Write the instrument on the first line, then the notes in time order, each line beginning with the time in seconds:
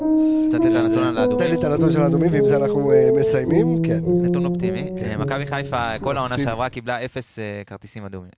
tuba
0.00 D#4
0.57 E4
1.16 B3
1.75 E3
2.31 G#3
2.86 A3
3.46 E3
4.05 F3
4.61 F#3
5.16 C#3